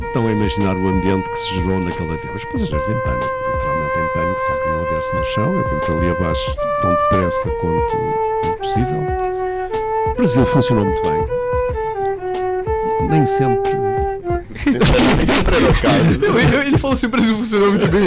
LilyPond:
\new Staff \with { instrumentName = "flute" } { \time 4/4 \tempo 4 = 133 ais'1~ | ais'2 c''2~ | c''1~ | c''2~ c''8 d''4. |
c''8 ais'4 a'4. g'8 fis'8~ | fis'4. a'4 b'4. | a'4 b'4 a'8 g'8 fis'4 | a'4 g'2~ g'8 f'8 | }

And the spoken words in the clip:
Estão a imaginar o ambiente que se gerou naquele avião. Os passageiros em pânico, literalmente em pânico, só queriam ver-se no chão. Eu vim para ali abaixo tão depressa quanto, quanto possível. O Brasil funcionou muito bem. Nem sempre. Ele, ele falou assim, o Brasil funcionou muito bem.